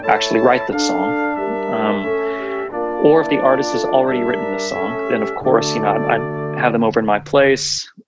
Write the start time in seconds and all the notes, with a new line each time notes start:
0.00 A3 E4 C#5 A5
0.67 D4 A4 F5
1.36 G3 A#4 E5
2.01 A3 C#4 A4
2.38 G4
2.70 A#3 D4 F4 D5
3.06 E4
3.38 F4
3.70 A3
4.03 G3 A#4 E5
4.72 A3 C#4 A4
5.05 G4
5.40 D3 A3 F#4 D5